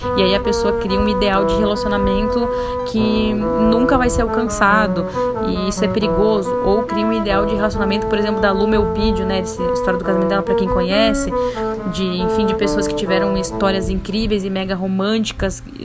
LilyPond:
\new Staff \with { instrumentName = "bassoon" } { \time 4/4 \tempo 4 = 138 b4 ais4 b4 e4 | b2~ b8. b,4 e16~ | e4.~ e16 a8 gis8 fis4 b16~ | b16 a8 gis8 fis8 e4 b4 e'16~ |
e'8. e4 a2~ a16~ | a2 b4 e4 | ais8 b8 cis'4 b8 a8 gis4 | a4 d4 e4 a,4 | }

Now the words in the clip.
E aí a pessoa cria um ideal de relacionamento que nunca vai ser alcançado. E isso é perigoso. Ou cria um ideal de relacionamento, por exemplo, da Luma Elpidio, né? Essa história do casamento dela, para quem conhece de enfim de pessoas que tiveram histórias incríveis e mega românticas